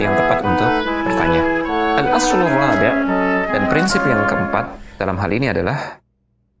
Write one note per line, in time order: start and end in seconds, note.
0.00 0.41 E3
0.00 0.42 B3
0.00 0.41 G#4
0.00 0.40 E5
0.40 0.62 B3
0.40 0.83 D#4
0.40 1.03 B4
0.40 0.81 F#5
0.64 0.84 A3
0.83 1.04 G#3
0.83 2.05 E4
0.83 1.66 G#5
1.04 1.24 F#3
1.04 1.24 A4
1.24 1.66 E3
1.24 1.43 B4
1.43 1.63 G#4
1.63 2.04 A3
1.63 2.04 C#5
1.63 2.44 F#5
2.04 2.45 B3
2.04 2.83 D#4
2.04 2.25 B4
2.29 2.44 A4
2.44 2.86 C#4
2.44 3.05 G#4
2.44 3.04 E5
2.83 3.06 C#3
2.83 3.44 C#4
3.05 3.47 F#3
3.05 3.47 A4
3.05 3.86 D#5
3.47 3.88 G#3
3.47 3.86 C4
3.47 3.68 G#4
3.69 3.88 F#4
3.86 4.70 C#3
3.86 4.67 G#3
3.86 4.69 F4
3.86 4.71 C#5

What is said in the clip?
yang tepat untuk bertanya. Al aslul rabi' dan prinsip yang keempat dalam hal ini adalah